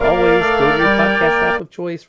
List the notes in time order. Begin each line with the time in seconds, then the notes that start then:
0.00 A#3 A#4 D5 F5
0.39 A3
0.78 G3 G5
1.19 A#3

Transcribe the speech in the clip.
Always go to your podcast app of choice.